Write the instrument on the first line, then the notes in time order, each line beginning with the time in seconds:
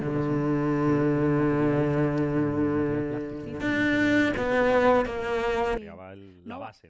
cello
0.00 D3
3.60 D4
4.36 B3
5.05 A#3